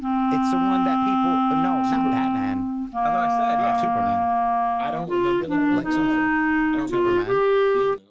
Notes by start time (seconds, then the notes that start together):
0.00 C4
2.92 A#3
5.07 F4
5.46 D4
5.82 D#4
6.88 F4
7.25 G4